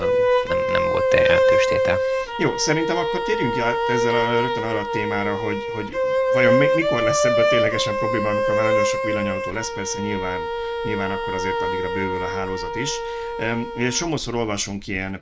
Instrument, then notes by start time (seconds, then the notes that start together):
violin
0.00 B4
0.45 C5
2.26 A#4
5.92 C5
6.81 D5
7.70 C5
9.54 A#4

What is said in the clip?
nem, nem volt jelentős tétel. Jó, szerintem akkor térjünk át ezzel a, rögtön arra a témára, hogy, hogy vajon mikor lesz ebből ténylegesen probléma, amikor már nagyon sok villanyautó lesz, persze nyilván, nyilván akkor azért addigra bővül a hálózat is. És somószor olvasunk ilyen